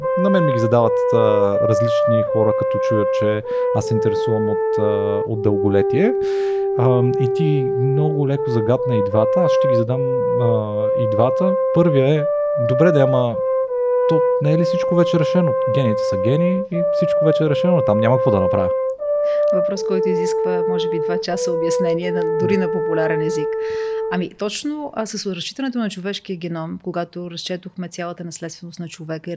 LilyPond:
\new Staff \with { instrumentName = "horn" } { \time 4/4 \tempo 4 = 79 c''4 b'4 d''4 c''4~ | c''8 b'8 a'2 g'4~ | g'2. a'8 b'8 | c''4 b'4 c''2 |
d''4. c''8 b'4 c''4~ | c''2 d''4 c''4~ | c''4 d''4 a'2 | b'4 a'2. | }